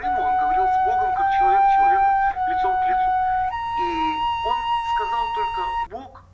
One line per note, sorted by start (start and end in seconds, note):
0.00 1.15 F#5
1.15 2.33 G5
2.33 3.50 F#5
3.50 5.85 A#5